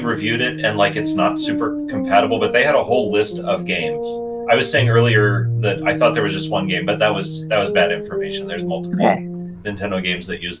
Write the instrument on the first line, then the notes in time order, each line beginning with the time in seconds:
tuba
0.00 D#3
0.95 D#4
1.42 D4
1.90 C4
2.37 A#3
2.85 G#3
3.30 F3
3.79 A#3
4.76 A#2
5.71 D#3
7.61 G#3
8.11 G3
8.56 F3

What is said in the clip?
reviewed it and like it's not super compatible, but they had a whole list of games. I was saying earlier that I thought there was just one game, but that was that was bad information. There's multiple Okay. Nintendo games that use